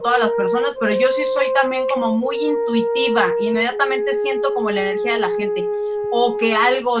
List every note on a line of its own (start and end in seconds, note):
0.00 0.74 A#4
0.74 2.21 C5
2.21 3.69 A#4
3.69 6.84 G#4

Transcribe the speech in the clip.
todas las personas, pero yo sí soy también como muy intuitiva, inmediatamente siento como la energía de la gente o que algo